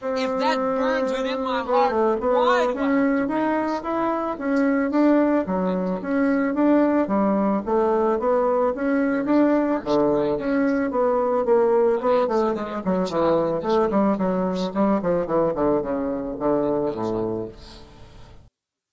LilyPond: \new Staff \with { instrumentName = "bassoon" } { \time 4/4 \tempo 4 = 110 c'2. b8 a8 | b4 cis'4 dis'4 e'4 | cis'4 d'4 fis4 cis'4 | d'4 g4 a4 b4 |
cis'4 d'4 d4 cis'4 | b4 ais4 b8 a8 gis8 fis8 | e4 a8 g8 fis4 g8 f8 | e8 d8 cis4 d4 a,4 | }